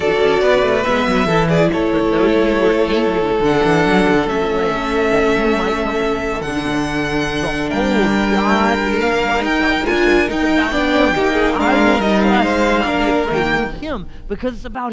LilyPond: <<
  \new Staff \with { instrumentName = "violin" } { \time 4/4 \tempo 4 = 140 d''2 e''4. d''8 | cis''1 | fis''2 e''2~ | e''2. fis''4~ |
fis''2 g''2~ | g''4 f''4 g''4 gis''4 | g''2. f''4 | dis''8 f''2~ f''8 g''4 | }
  \new Staff \with { instrumentName = "violin" } { \time 4/4 a'4 b'2 a'8 gis'8 | a'1~ | a'1~ | a'1~ |
a'2 ais'2~ | ais'1~ | ais'4 d''4 g'8 gis'8 ais'4~ | ais'4 c''4 ais'2 | }
  \new Staff \with { instrumentName = "viola" } { \time 4/4 fis'2 b4 e'4~ | e'1 | d'2 cis'2~ | cis'2. d'4~ |
d'1~ | d'2 dis'4 f'4 | dis'4 d'4 dis'4 d'4 | dis'2 d'4 ais4 | }
  \new Staff \with { instrumentName = "cello" } { \time 4/4 d'8 cis'8 b8 a8 gis8 fis8 e4 | a1 | d8 e8 fis8 d8 a2~ | a2. d4~ |
d2 g2~ | g4 ais4 dis'4 d'4 | dis'4 b4 ais4 gis4 | g4 gis4 ais4 dis4 | }
>>